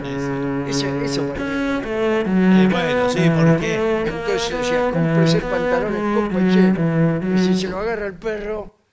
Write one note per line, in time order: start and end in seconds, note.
0.00 1.35 C#3
1.37 1.83 C#4
1.84 2.25 A3
2.25 2.70 F#3
2.73 3.15 B3
3.15 3.60 E3
3.60 4.05 A3
4.09 4.51 A#3
4.51 4.93 B3
4.93 5.38 E3
5.41 5.86 B3
5.86 6.30 G#3
6.30 6.75 F#3
6.76 7.20 E3
7.20 7.65 F#3